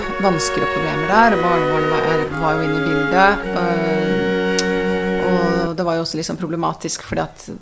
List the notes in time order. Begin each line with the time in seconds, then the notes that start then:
0.00 A#3 F#4 C#5
1.14 B3 B4 D#5
1.72 A#4
2.27 C#4 G#4 F5
3.42 F#3 A#4 F#5